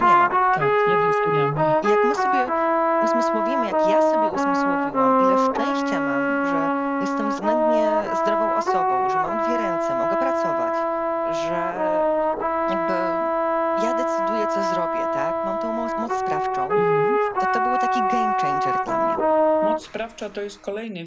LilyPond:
\new Staff \with { instrumentName = "trombone" } { \time 4/4 \tempo 4 = 97 f'8 fis'8 gis'4. dis'8 gis'8 fis'8 | e'2 dis'4 cis'4 | c'4 cis'2. | dis'4 e'4 fis'4 e'4~ |
e'2. dis'4 | e'1~ | e'2 fis'4 gis'4 | fis'2~ fis'8 e'8 dis'4 | }